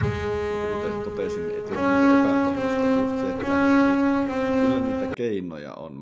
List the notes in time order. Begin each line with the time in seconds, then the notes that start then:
0.01 G#3
1.75 C#4
2.55 C4
3.41 C#4
4.27 C4